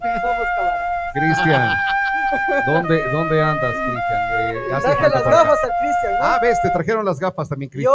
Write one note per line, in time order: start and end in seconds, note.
0.00 1.13 F5
1.14 2.83 G5
2.83 3.95 D#5
3.95 4.52 F5
4.53 5.09 C#5
5.09 5.66 D#5
5.66 6.78 F5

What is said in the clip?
Somos camaradas. Cristian, ¿dónde, ¿dónde andas, Cristian? Eh, falta las gafas al Cristian, ¿no? Ah, ves, te trajeron las gafas también, y Cristian.